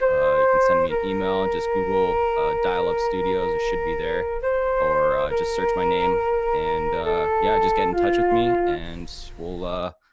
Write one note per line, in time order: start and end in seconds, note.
0.00 0.88 C5
0.89 4.42 A#4
4.42 5.29 C5
5.29 7.04 A#4
7.04 7.92 A4
7.92 8.80 F4